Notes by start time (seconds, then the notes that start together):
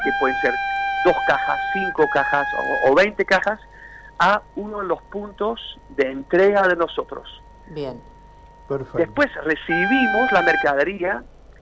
0.00 G5
1.96 G#5
2.92 A#5
9.69 G5